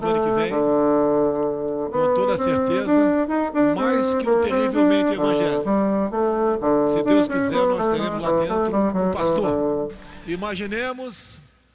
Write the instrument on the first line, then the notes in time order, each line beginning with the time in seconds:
bassoon
0.00 A3
0.49 D3
1.91 B3
2.37 C4
2.86 D4
3.28 D#4
3.53 D4
3.77 C4
4.24 A#3
4.49 C4
4.73 D4
5.16 D3
5.64 G3
6.10 A3
6.60 D3
7.04 D4
7.28 C#4
7.51 B3
7.77 A3
7.97 G#3
8.23 E3
8.48 A3
8.71 G3
8.93 F#3
9.17 E3
9.41 D3